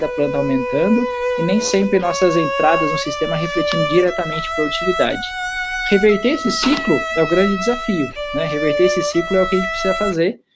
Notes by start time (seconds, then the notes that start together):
0.00 B4
2.02 C#5
3.04 D5
4.07 E5
5.09 F#5
6.07 E5
8.15 D5
9.13 E5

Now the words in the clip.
da planta aumentando, e nem sempre nossas entradas no sistema refletindo diretamente produtividade. Reverter esse ciclo é o grande desafio, né? Reverter esse ciclo é o que a gente precisa fazer